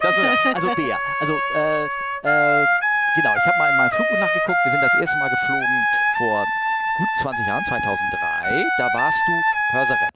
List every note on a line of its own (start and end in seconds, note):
0.00 0.55 D#5
0.55 2.23 C#5
2.25 2.81 F5
2.81 3.35 G#5
3.35 3.91 F5
3.91 4.47 D#5
4.47 5.03 F5
5.05 5.61 F#5
5.61 6.14 G#5
6.14 7.26 A5
7.30 8.43 G#5
8.43 8.97 F#5
8.97 9.54 A5
9.54 10.09 G#5